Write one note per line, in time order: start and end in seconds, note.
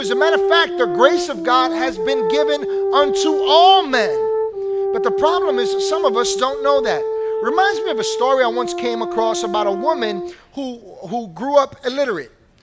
0.00 0.64 G4
0.64 1.28 F4
1.31 1.94 E4
1.94 2.57 A4
2.57 3.86 G4
3.89 4.52 A4
4.52 6.45 G4
6.48 8.41 A4
8.41 10.35 F4